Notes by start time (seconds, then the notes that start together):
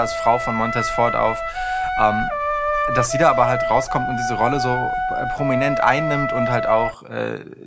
0.00 E5
1.53 F#5
2.29 D5
3.08 E5
3.86 F#5
5.37 E5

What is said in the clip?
als Frau von Montez Ford auf, ähm, dass sie da aber halt rauskommt und diese Rolle so äh, prominent einnimmt und halt auch äh,